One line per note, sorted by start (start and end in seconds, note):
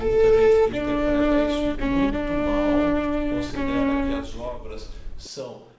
0.00 0.71 A4
0.71 1.77 D4
1.80 2.12 C#4
2.12 3.53 D4
3.55 4.25 C#4